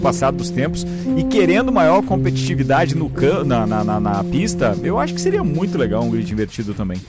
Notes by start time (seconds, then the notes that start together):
0.00 F3
1.04 C4
2.09 C3
3.15 F3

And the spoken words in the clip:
passar dos tempos e querendo maior competitividade no can na, na, na- na pista, eu acho que seria muito legal um grid invertido também.